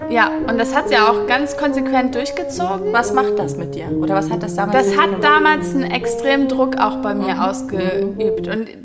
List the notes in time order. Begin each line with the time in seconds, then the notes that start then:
0.00 D#4
0.43 C4
0.83 G#3
1.26 C#4
1.68 C4
2.12 C#4
2.56 F#3
3.03 G#3
3.40 C#3
3.86 D#3
4.28 F3
4.72 G3
5.16 G#3
5.34 G3
5.56 F3
6.01 A#3
6.41 C4
7.72 F3
7.91 G3
8.17 A3
8.36 F3